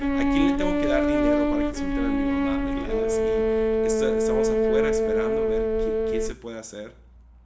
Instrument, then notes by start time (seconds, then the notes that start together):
viola
0.00 C#4
0.57 D4
1.75 C#4
2.87 A3